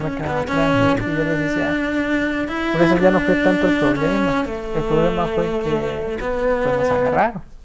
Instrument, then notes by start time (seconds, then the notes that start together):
cello
0.00 C#4
0.26 B3
0.47 C#4
1.00 D4
2.48 E4
2.98 D4
3.95 C#4
4.45 A3
6.20 B3